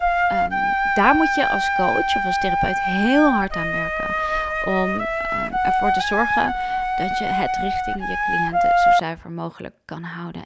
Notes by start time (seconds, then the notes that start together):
0.00 F5
0.50 G5
3.50 D#5
4.99 E5
5.51 F#5
6.00 G#5
6.46 F#5
8.00 G#5
8.52 F5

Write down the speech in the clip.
um, daar moet je als coach of als therapeut heel hard aan werken. Om um, ervoor te zorgen dat je het richting je cliënten zo zuiver mogelijk kan houden.